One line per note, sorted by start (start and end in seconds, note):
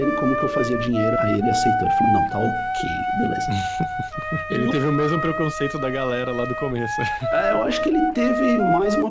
0.00 0.91 D5
0.92 1.37 E5
1.38 1.83 F#5
1.83 2.29 G5
2.29 4.11 F#5
4.11 6.74 D#5
6.75 7.20 G#5
7.21 7.67 E5
7.67 7.89 D#5
7.90 8.13 F#5
8.14 8.59 D#5
8.59 8.81 F5
8.82 9.02 D#5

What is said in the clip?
ele como que eu fazia dinheiro, aí ele aceitou. Ele falou: não, tá ok, beleza. ele teve o mesmo preconceito da galera lá do começo. é, eu acho que ele teve mais uma